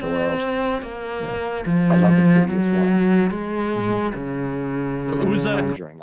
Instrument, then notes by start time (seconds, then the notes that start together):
cello
0.00 C4
0.82 A#3
1.66 F3
2.48 F#3
3.30 G#3
4.14 C#3